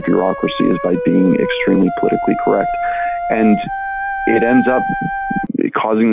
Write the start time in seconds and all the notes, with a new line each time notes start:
0.00 C#5
0.92 B4
1.85 F5
3.64 G5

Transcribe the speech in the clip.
bureaucracy is by being extremely politically correct, and it ends up causing